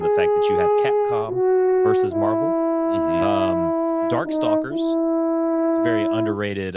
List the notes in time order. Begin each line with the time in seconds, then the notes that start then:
0.00 G#4
1.28 F#4
2.10 E4
4.25 D#4
4.70 E4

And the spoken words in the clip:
The fact that you have Capcom versus Marvel. Mhm. Um, Darkstalkers. It's a very underrated.